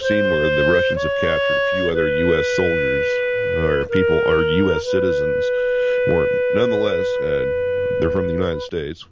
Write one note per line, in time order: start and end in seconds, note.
0.00 0.95 C5
0.95 1.92 C#5
1.93 3.86 B4
3.88 4.83 A#4
4.83 8.69 B4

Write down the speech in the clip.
seen where the Russians have captured a few other U.S. soldiers or people or U.S. citizens, or nonetheless, uh, they're from the United States,